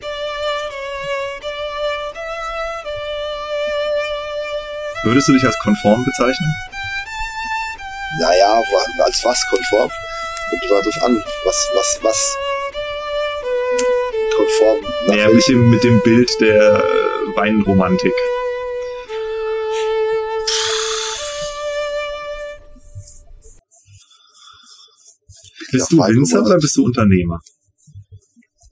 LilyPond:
\new Staff \with { instrumentName = "violin" } { \time 4/4 \tempo 4 = 85 d''4 cis''4 d''4 e''4 | d''2. e''4 | fis''4. g''8 a''4 g''4~ | g''4 fis''4 e''2 |
d''4 cis''4 d''4 b'4 | a'4 d''8 c''8 b'4 a'4~ | a'4 b'2 a'4~ | a'2 d''2 | }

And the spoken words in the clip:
Würdest du dich als konform bezeichnen? Naja, als was konform? Kommt immer drauf an, was, was, was konform. Naja, mit dem, mit dem Bild der äh, Weinromantik. Bist du Winzer oder bist du Unternehmer?